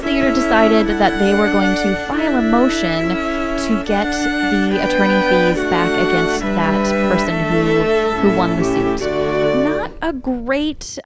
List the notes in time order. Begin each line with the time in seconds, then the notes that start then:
0.00 C#4 E4 A4 E5
0.85 D4 F#5
1.23 D4
2.11 E4 E5
3.02 C#4
3.85 D4 F#5
4.70 B3 B4 G5
5.55 A3 F#4 F#5
6.40 G3 B4 E5
7.28 A3 A4
8.12 A2 C#4
8.58 G4
8.99 D3 A3 F#4 D5